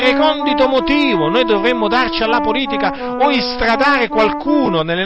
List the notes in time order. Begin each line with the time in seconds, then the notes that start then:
0.00 C#4
0.37 D4
0.74 E4
2.22 D4
2.61 C#4
2.97 B3
3.68 C#4
4.07 D4
4.42 E4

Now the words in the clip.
recondito motivo noi dovremmo darci alla politica o istradare qualcuno nelle